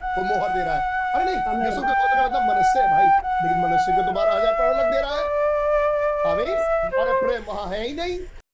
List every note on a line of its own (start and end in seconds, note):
0.00 1.81 F#5
1.81 2.27 G5
2.29 2.74 F#5
2.74 3.20 G5
3.21 4.13 F#5
4.13 5.05 E5
5.09 6.44 D5
6.44 6.90 E5
6.91 7.37 C5